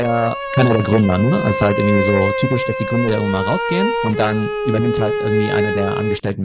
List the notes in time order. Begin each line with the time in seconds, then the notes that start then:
0.02 C#5
1.03 C5
3.08 A#4
4.12 G#4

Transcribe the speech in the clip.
ja keiner der Gründer. Ne? Also halt irgendwie so typisch, dass die Gründer ja irgendwann mal rausgehen und dann übernimmt halt irgendwie einer der angestellten